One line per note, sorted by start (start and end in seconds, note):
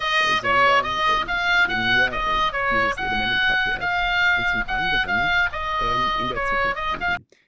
0.00 0.42 D#5
0.43 0.83 C#5
0.83 1.25 D#5
1.27 1.68 F5
1.68 2.10 F#5
2.11 2.52 D#5
2.52 2.94 C#5
2.96 3.79 F#5
3.79 4.64 F5
4.67 5.07 F#5
5.07 5.49 F5
5.52 6.34 D#5
6.34 6.75 C#5
6.75 6.96 D#5
7.00 7.17 F5